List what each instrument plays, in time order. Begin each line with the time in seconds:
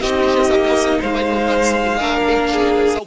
0.00 cello C4, viola D#4, violin G4 D#5
0.50 cello A#3
0.99 cello G#3, violin C5 F5
1.99 cello A#3, viola D4, violin A#4
2.52 violin G#4